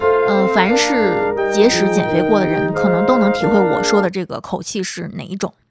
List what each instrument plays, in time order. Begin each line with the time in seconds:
0.00 tuba A3, trombone F4, horn C5, trumpet F5
0.33 trombone C4
0.67 tuba A#3, trombone D4, horn A#4
1.01 tuba G#3
1.34 tuba G3, trombone D#4, trumpet G5
1.71 tuba F3, horn G#4
2.04 tuba D#3, horn A#4
2.40 horn G4
2.71 tuba G#3, horn C5, trumpet F5
3.40 tuba A#3, trombone D4, horn A#4
3.73 horn G#4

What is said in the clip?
呃，凡是节食减肥过的人，可能都能体会我说的这个口气是哪一种。